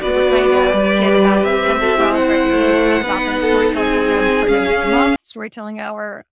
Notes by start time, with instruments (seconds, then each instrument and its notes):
0.00 cello B3, viola F#4, violin B4 D5
0.72 cello G3, viola G4
1.43 cello C4, violin E5
1.79 viola F#4, violin A4
1.96 viola E4, violin G4
2.14 violin C5 F#5
2.51 cello A3
3.01 cello B3, viola D#4, violin B4
3.41 violin A4
3.73 cello C4, violin G#4 G#5
4.46 viola C#4, cello C#4, violin F5